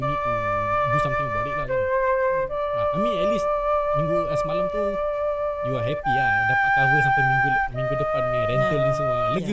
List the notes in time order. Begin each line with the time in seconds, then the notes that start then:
0.00 D5
1.68 C5
2.48 D5
6.02 G5
7.73 D#5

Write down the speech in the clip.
need to do something about it lah kan. Hmm. Ah, I mean at least minggu uh, semalam tu you are happy lah dapat cover sampai minggu minggu depan punya rental ni semua. Lega